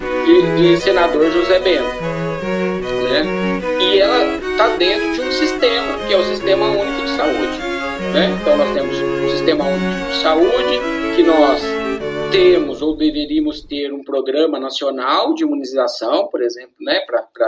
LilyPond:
<<
  \new Staff \with { instrumentName = "violin" } { \time 4/4 \tempo 4 = 150 b'4. cis''8 dis''4 e''4 | dis''4 cis''2 dis''4 | cis''4 b'4 e''4 fis''4 | gis''4 fis''4 e''4 dis''4 |
cis''4 fis''2 f''4 | dis''2 cis''2 | fis''2 d''4 e''4 | fis''4 e''4 d''2 | }
  \new Staff \with { instrumentName = "violin" } { \time 4/4 fis'4 gis'8 ais'8 b'4 cis''4 | b'2 ais'4 b'4 | ais'4 b'4 gis'4 fis'8 a'8 | gis'4 c''4 cis''4 c''4 |
gis'4 cis''4 dis''4 cis''4~ | cis''4 c''4 gis'2 | cis''2 b'4. a'8~ | a'4. g'8 fis'2 | }
  \new Staff \with { instrumentName = "viola" } { \time 4/4 dis'4 e'4 fis'2~ | fis'4 gis'4 fis'2~ | fis'8 cis'8 dis'4 e'4 fis'4 | e'4 fis'4 gis'4. fis'8 |
f'4 cis'4 dis'4 f'8 gis'8 | ais'4 gis'8 fis'8 f'2 | cis'2 fis'4 e'4 | d'4 cis'4 a2 | }
  \new Staff \with { instrumentName = "cello" } { \time 4/4 b4 e4 b4 ais4 | b4 e4 fis4 b,4 | fis4 b4 cis'4 dis'4 | e'4 dis'4 cis'4 gis4 |
cis4 ais4 c'4 cis'4 | fis4 gis4 cis2 | fis4 ais4 b4 cis'4 | d'4 a4 d2 | }
>>